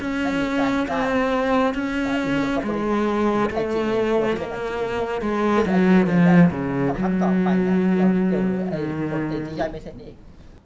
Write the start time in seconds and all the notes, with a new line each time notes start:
0.00 C#4
0.87 C4
1.74 C#4
2.62 G#3
3.50 A3
4.36 A#3
5.21 G#3
5.66 F#3
6.06 F3
6.51 C#3
6.97 F#3
8.71 D#3